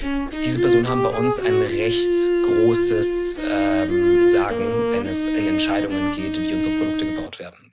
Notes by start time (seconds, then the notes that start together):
0.02 C#4
0.31 D#4
0.56 F4
0.85 G4
1.12 G#4
1.38 F#4
1.67 F4
3.37 D#4
3.89 F4
4.50 A#3
5.04 D#4
5.90 D4
6.17 D#4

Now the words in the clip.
diese Personen haben bei uns ein recht großes ähm, Sagen, wenn es in Entscheidungen geht, wie unsere Produkte gebaut werden.